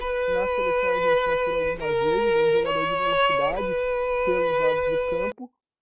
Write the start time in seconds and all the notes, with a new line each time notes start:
0.00 B4
1.80 A#4
2.65 C#5
3.56 B4